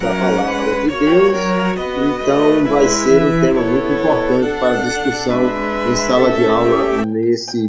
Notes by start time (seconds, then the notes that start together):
0.00 F#3 C#4 A#4 F#5
0.44 G#3 B4
0.88 A#3 F#4 C#5
1.31 F#3 A#4
1.76 B3 B4 D#5
2.21 A3
2.63 G#3 E4 E5
3.09 E3
3.52 B3 A4 C#5
4.40 D4 F#5
5.29 G#3 B4 E5
6.15 A3 C#4 A4
6.64 G4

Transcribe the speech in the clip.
da palavra de Deus. Então, vai ser um tema muito importante para discussão em sala de aula nesse